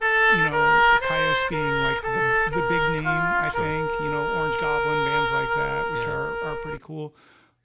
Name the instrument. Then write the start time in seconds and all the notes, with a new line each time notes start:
oboe
0.00 A4
0.52 A#4
1.01 C5
1.51 A#4
2.02 A4
2.51 A#4
3.04 F4
3.53 A#4